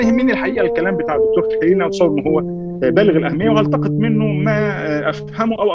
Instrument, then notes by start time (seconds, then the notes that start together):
tuba
0.02 C4
0.56 A#3
1.13 A3
1.68 G3
2.25 F3
2.81 E3
3.41 D3
4.54 G#3